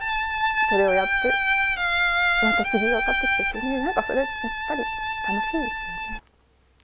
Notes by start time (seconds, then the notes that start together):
0.00 A5
0.88 G5
1.76 F5
2.64 G5
3.54 A5